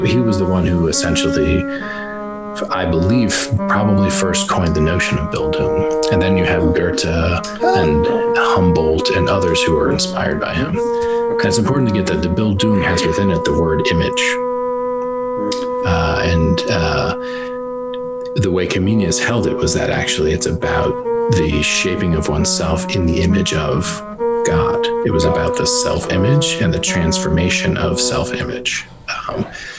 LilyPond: \new Staff \with { instrumentName = "bassoon" } { \time 4/4 \tempo 4 = 67 fis4 cis'4 gis4 cis4 | g4 gis4 dis2 | gis8 ais4. b4 fis8 gis8 | ais4 fis4 b2~ |
b1~ | b4 b,2 b8 ais8 | gis4 fis4 gis4 ais4 | b4 e4 fis4 b,4 | }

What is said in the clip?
he was the one who essentially I believe, probably first coined the notion of Bildung. And then you have Goethe and Humboldt and others who are inspired by him. Okay. it's important to get that the Bildung has within it the word image. Uh, and uh, the way Comenius held it was that actually it's about the shaping of oneself in the image of God. It was about the self image and the transformation of self image. Um,